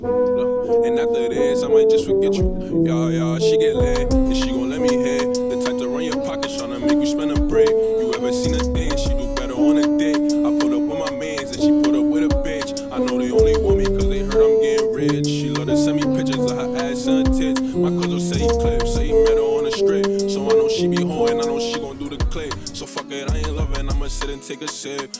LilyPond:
\new Staff \with { instrumentName = "tuba" } { \time 4/4 \tempo 4 = 88 b4 ais4 b8 a8 g8 fis8 | e4 a8 b8 c'4 b4~ | b4 cis'4 d'4 a4 | b4 cis'4 d'2 |
cis'4 d'4 cis'4 b8 a8 | g4 a4 d4 d'8 c'8 | b4 c'4 f4 ais4 | a4 g4 a8 f8 ais4 | }